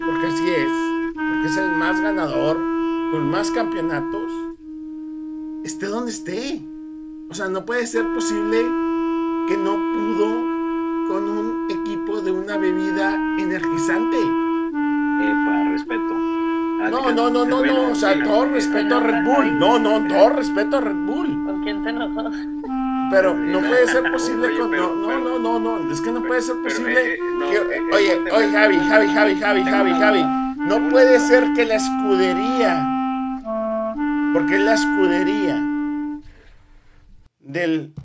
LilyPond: \new Staff \with { instrumentName = "clarinet" } { \time 4/4 \tempo 4 = 53 e'4 dis'4 e'2 | dis'2. e'4~ | e'2. dis'4 | e'4 d'4 e'4 d'4~ |
d'1 | c'8 d'8 e'2. | f'8 e'8 d'4 c'4 d'4 | c'4. a8 d'2 | }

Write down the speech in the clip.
porque así es, porque es el más ganador, con más campeonatos, esté donde esté. O sea, no puede ser posible que no pudo con un equipo de una bebida energizante. Epa, respeto. Ah, no, no, no, no, no, o sea, todo respeto a Red Bull. No, no, todo respeto a Red Bull. ¿Con quién se enojó? Pero no, puede ser posible con. no, no, no, no, Es que no puede ser posible. oye, oye, Javi, Javi, Javi, Javi, Javi, Javi. No puede ser que la escudería. Porque es la escudería del